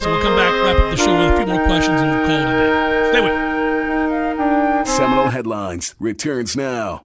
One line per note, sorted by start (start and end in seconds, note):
0.00 0.24 G#3
0.00 0.96 G#4
0.00 0.97 C5
0.00 0.97 D#5
0.24 0.47 A#3
0.47 0.96 C4
0.96 1.44 D4
0.96 1.44 F4
0.96 4.84 A#4
0.96 1.45 F5
1.45 2.41 D#4
1.45 5.30 D#4
1.45 4.10 G5
2.41 3.86 D#3
3.87 4.35 D#4
4.10 4.34 F5
4.37 4.85 D4
4.37 4.85 G5
4.84 5.30 C4
4.84 5.30 C5
4.84 5.30 G#5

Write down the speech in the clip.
So we'll come back, wrap up the show with a few more questions, and we'll call it a day. Stay with. Seminole Headlines returns now.